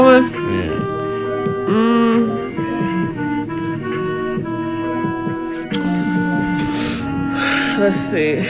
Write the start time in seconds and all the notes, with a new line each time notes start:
0.00 E4
0.32 F4
0.66 G4
2.53 E4
3.13 D4
3.46 E4
3.80 F#4
4.41 E4
5.70 D4
6.96 C#4